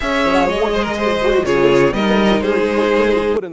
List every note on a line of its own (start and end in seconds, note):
0.00 0.46 C#4
0.00 1.21 G#4
0.00 0.73 C#5
0.00 0.47 E5
0.46 1.43 G#3
0.46 1.45 D#5
0.73 0.82 C5
0.82 0.94 A#4
0.97 1.45 C5
1.21 1.44 F#4
1.44 1.92 C#3
1.44 1.92 F4
1.44 1.94 G#4
1.44 1.93 C#5
1.92 2.40 G3
1.92 3.37 D#4
1.92 2.43 A#4
1.92 2.40 D#5
2.40 3.36 G#3
2.40 3.37 G#4
2.40 3.37 C5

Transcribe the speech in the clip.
that I want you to embrace, and those three things are very clearly put in